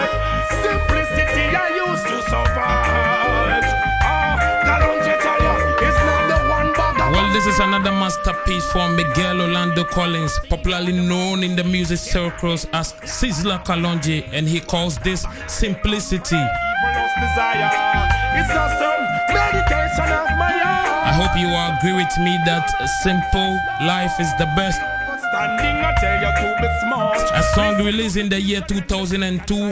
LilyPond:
\new Staff \with { instrumentName = "trumpet" } { \time 4/4 \tempo 4 = 69 dis''2. d''4 | g''4 f''8 dis''8 d''2 | c''4 d''2. | dis''1~ |
dis''2~ dis''8. f''8 g''8.~ | g''4~ g''16 f''2 g''8.~ | g''1~ | g''4 f''2 dis''4 | }